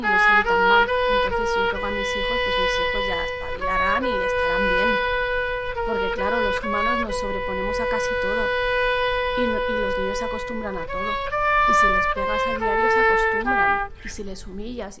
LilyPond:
\new Staff \with { instrumentName = "oboe" } { \time 4/4 \tempo 4 = 138 gis'4 ais'4 b'4 ais'4 | b'1~ | b'16 cis''4 b'2~ b'8.~ | b'4~ b'16 ais'4 b'4 cis''8.~ |
cis''16 b'2.~ b'8.~ | b'1~ | b'4 cis''4 d''2 | c''4 a'2 g'4 | }